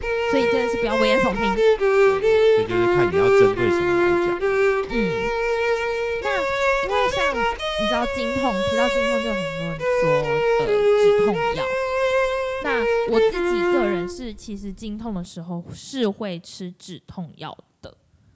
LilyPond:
\new Staff \with { instrumentName = "violin" } { \time 4/4 \tempo 4 = 135 ais'2 c''4 ais'8 a'8 | g'4 a'4 f'4 g'4 | f'2 g'4 ais'4~ | ais'2 cis''4. b'8 |
cis''8 ais'8 dis''4 cis''2~ | cis''2 b'4 ais'4 | gis'4. ais'8 c''2~ | c''8 ais'4 a'8 f'2 | }